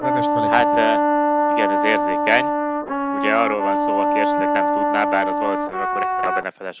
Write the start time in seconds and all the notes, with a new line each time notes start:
0.00 D4
2.88 C#4
3.57 D4
5.71 F#4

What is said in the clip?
Vezest fel egy Hát picit. igen, ez érzékeny. Ugye arról van szó, aki esetleg nem tudná, bár az valószínűleg akkor egy a benefeles